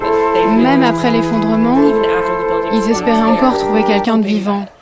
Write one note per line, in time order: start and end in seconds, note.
0.00 0.58 A3
0.00 2.90 E4
0.00 0.57 A4
0.00 0.56 C5
0.57 1.74 E3
0.57 1.74 G#4
0.57 1.74 B4
1.74 2.91 A3
1.74 3.49 A4
1.74 2.89 C5
2.89 3.49 F#3
2.89 4.05 D4
2.89 3.47 D5
3.48 4.05 G3
3.48 4.05 G4
3.48 4.05 A#4